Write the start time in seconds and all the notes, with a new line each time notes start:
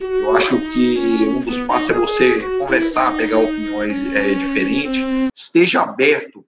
0.00 F#4
0.47 D#4
0.95 C#4
1.48 B3
1.70 D#4
1.91 G#4
2.40 F#4
2.69 E4
2.93 D#4
3.88 C#4
4.84 C4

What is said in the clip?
eu acho que um dos passos é você conversar, pegar opiniões é, diferentes, esteja aberto